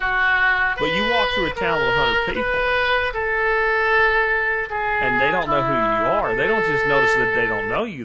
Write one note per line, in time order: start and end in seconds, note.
0.00 0.76 F#4
0.76 1.54 B4
1.55 2.33 A#4
2.35 3.13 B4
3.13 4.69 A4
4.70 5.45 G#4
5.45 6.23 E4
6.23 7.79 A4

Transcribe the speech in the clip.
But you walk through a town with a hundred people in it, and they don't know who you are. They don't just notice that they don't know you.